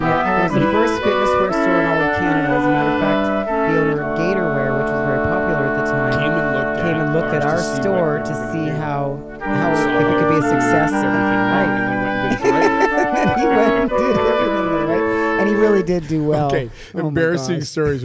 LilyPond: <<
  \new Staff \with { instrumentName = "flute" } { \time 4/4 \tempo 4 = 121 e''4 b'4 d''4 e''4 | fis''2 e''4. d''8~ | d''1~ | d''1~ |
d''2. ais'4 | d''4 f''4 g''2~ | g''4 a''4 fis''4. e''8 | d''2 cis''2 | }
  \new Staff \with { instrumentName = "oboe" } { \time 4/4 g'8 a'8 b'2 a'4~ | a'4 b'2 a'4 | fis'1~ | fis'1~ |
fis'2. g'4~ | g'4 a'4 ais'2 | b'4 a'4. b'8 cis''4 | b'2 a'2 | }
  \new Staff \with { instrumentName = "clarinet" } { \time 4/4 b4 e'4 fis'4 e'4 | d'2. cis'4 | a1~ | a1~ |
a2. d'4~ | d'1~ | d'4 e'4 d'4 cis'4 | fis'4 e'2. | }
  \new Staff \with { instrumentName = "bassoon" } { \time 4/4 e8 fis8 g8 a8 b4 cis'4 | d'8 cis'8 b8 a8 g4 a4 | d1~ | d1~ |
d2. g8 a8 | ais4 a4 g2~ | g4 cis'4 d'4 ais4 | b8 a8 gis4 a2 | }
>>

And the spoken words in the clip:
Yeah, it was the He- first fitness wear store in all of Canada. As a matter of fact, the owner of Gator Wear, which was very popular at the time, Came and looked came at and looked at ours to our store to see do. how how it, if it could be a success. everything Right. wrong, and then went and did it the right way. and then he went and did everything the right, and he really did do well. okay, Oh embarrassing stories.